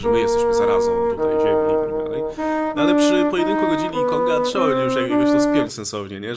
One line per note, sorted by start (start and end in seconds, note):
0.03 1.16 A#3
1.16 2.32 D#3
2.37 2.75 D#4
2.75 3.33 D4
3.36 3.93 D#4
3.93 4.51 B3
4.54 5.08 C4
5.08 5.66 D4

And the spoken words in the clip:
Że my jesteśmy zarazą tutaj ziemi i tak dalej. No ale przy pojedynku Godzilli i Konga trzeba będzie już jakoś to spiąć sensownie, nie?